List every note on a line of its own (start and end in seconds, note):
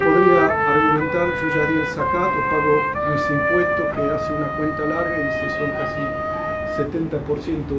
0.00 0.48 G4
0.48 0.97 A4
0.99 1.97 B4
1.98 2.94 C5
2.94 3.92 D5
3.95 6.89 D#5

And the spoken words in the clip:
podría argumentar, yo ya di el zakat o pago mis impuestos, que hace una cuenta larga y dice son casi 70%